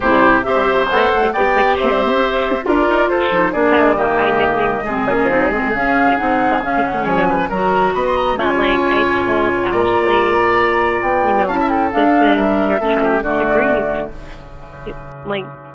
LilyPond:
<<
  \new Staff \with { instrumentName = "flute" } { \time 4/4 \tempo 4 = 136 c''4 e''4 fis''4 g''4 | e''2 d''4 c''4 | d''4 dis''2.~ | dis''4 f''4 fis''4 f''8 fis''8 |
gis''4 ais''4 b''16 c'''16 ais''8 gis''4~ | gis''2 ais''2~ | ais''4 g''4 a''8 g''8 f''4 | e''2 d''2 | }
  \new Staff \with { instrumentName = "oboe" } { \time 4/4 g'4 c''2 d''4 | c''2 ais'4 a'4 | gis'4 g'2 gis'4~ | gis'1 |
cis''8 b'8 ais'4 dis''4 cis''4~ | cis''2 d''2~ | d''2 f''16 e''16 a'4. | ais'4 a'8 g'8 fis'2 | }
  \new Staff \with { instrumentName = "clarinet" } { \time 4/4 e'4 g'4 a'4 g'4~ | g'2 f'4. dis'8 | d'4 ais2 c'8 cis'8 | dis'8 c'8 cis'4 dis'4 cis'4~ |
cis'4 fis'2 f'4~ | f'1~ | f'2 e'4 d'4~ | d'4 cis'4 a2 | }
  \new Staff \with { instrumentName = "bassoon" } { \time 4/4 c4 c'4 b8 a8 b4 | c'2 d'8 dis'8 f'8 f8 | ais4 dis2 gis8 ais8 | c'8 gis8 cis'4 c'4 cis'4 |
f4 fis4 b4 cis'4~ | cis'2 ais2~ | ais4 b4 cis'4 d'4 | g4 a4 d2 | }
>>